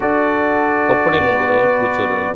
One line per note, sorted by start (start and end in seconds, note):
0.00 1.17 D4
0.00 2.34 F#4
0.00 1.15 A4
0.00 2.34 D5
1.18 2.34 B3
1.18 2.34 B4